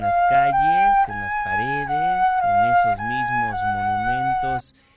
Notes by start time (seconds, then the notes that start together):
0.00 F5
0.52 G5
1.08 G#5
1.86 F#5
2.40 F5
2.97 G#5
3.51 F#5